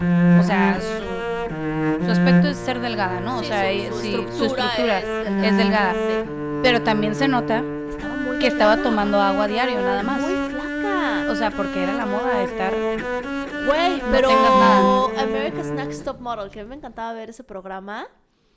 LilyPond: \new Staff \with { instrumentName = "cello" } { \time 4/4 \tempo 4 = 120 f4 g8 a8 ais4 dis4 | f4 ais,2.~ | ais,4. ais8 a8 g4 a8~ | a8 d2.~ d8 |
d'2 cis'4 b4 | cis'4 d'2 cis'4 | b4 a4 b8 cis'8 d'8 cis'8 | b8 a8 g4 a4 d4 | }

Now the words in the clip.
o sea, su, su aspecto es ser delgada, ¿no? O sí, sea, su- eh, su sí, estructura es delgada. es delgada. Sí. Pero también se nota Estaba muy que estaba tomando agua diario, nada más. Muy flaca. O sea, porque era la moda estar... Güey, No pero. America's Next Top Model, que a mí me encantaba ver ese programa.